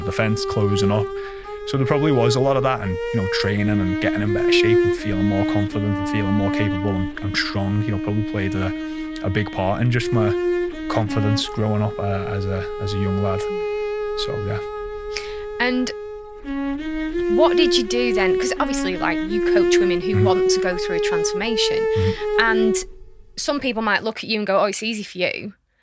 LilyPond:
\new Staff \with { instrumentName = "viola" } { \time 4/4 \tempo 4 = 84 g'2 gis'2 | ais'4 dis'4 f'4 dis'4 | d'2 dis'2~ | dis'2 f'4 dis'8 cis'8 |
gis'1~ | gis'2. cis'8 dis'8 | f'4 fis'4 cis'8 dis'8 f'4 | fis'4 gis'4 a'4 gis'8 fis'8 | }